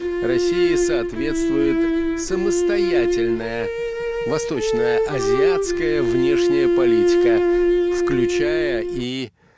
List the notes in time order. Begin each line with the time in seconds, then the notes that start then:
0.00 F4
1.14 E4
2.28 F4
3.40 A#4
4.55 A4
5.09 G4
5.66 F4